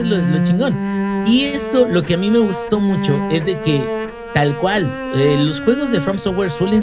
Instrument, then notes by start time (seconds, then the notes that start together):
cello
0.00 F3
0.70 G3
1.34 A3
2.06 A#3
2.71 G3
3.43 A3
4.08 A#3
4.79 C4
5.48 C#4
6.14 A#3